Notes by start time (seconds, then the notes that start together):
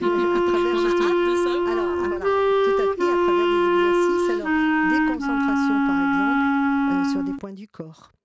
0.00 F4
2.21 G4
2.96 F4
4.41 D#4
5.18 C#4